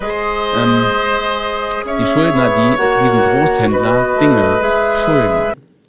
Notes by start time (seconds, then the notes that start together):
0.00 G#3 G#4 C5 D#5
1.84 C#4 C#5 E5
2.33 B3
2.76 A#3 F#4 F#5
3.70 B3 B4 D#5
4.15 A3
4.59 G#3 G#4 E5